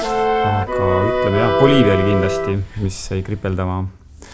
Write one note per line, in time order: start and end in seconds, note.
0.00 0.62 A3
0.00 0.66 A4
0.00 0.65 C5
0.00 0.65 F#5
0.65 1.27 B3
0.65 1.30 F#4
0.65 2.54 B4
0.65 1.29 D#5
1.29 2.56 E3
1.29 2.55 G4
1.29 2.54 E5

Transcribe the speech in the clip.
aga ütleme jah, Boliivia oli kindlasti, mis jäi kripeldama Äh,